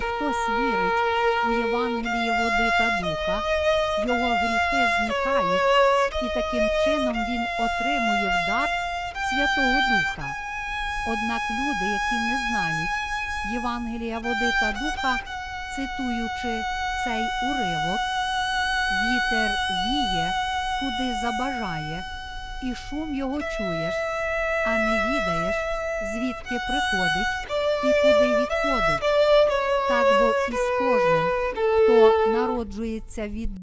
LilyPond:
\new Staff \with { instrumentName = "violin" } { \time 4/4 \tempo 4 = 59 ais'2 f''4 dis''4 | f''4 cis''4 dis''4 f''4~ | f''4 g''4 gis''2~ | gis''2 g''8 fis''16 g''16 fis''4~ |
fis''1~ | fis''2. e''4~ | e''2 fis''4 d''4 | e''8 d''8 cis''4 b'4 a'4 | }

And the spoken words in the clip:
хтось вірить у Євангеліє води та духа, його гріхи зникають, і таким чином він отримує вдар Святого Духа. Однак люди, які не знають Євангелія води та духа, цитуючи цей уривок, вітер віє, куди забажає, і шум його чуєш, а не відаєш, звідки приходить і куди відходить. Так бо і з кожним, хто народжується від